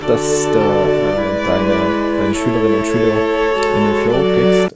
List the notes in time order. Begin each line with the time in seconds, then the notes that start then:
0.00 D3 F#4 A4 D5
1.16 G#3 E4 B4
2.32 A3 A4 C#5
3.52 G#3 F#4
4.10 F#3 D5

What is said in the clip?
dass der, äh, deine, deine Schülerinnen und Schüler in den Flow kriegst.